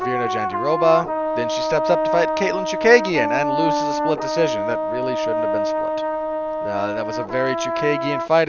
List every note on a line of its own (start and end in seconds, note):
0.00 0.52 F#4
0.52 1.03 F4
1.06 3.13 D#4
3.13 4.16 D4
4.18 7.28 D#4
7.29 8.28 E4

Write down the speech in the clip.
Virna Jandiroba. Then she steps up to fight Caitlin Chookagian and loses a split decision. That really shouldn't have been split. Uh, that was a very Chookagian fight,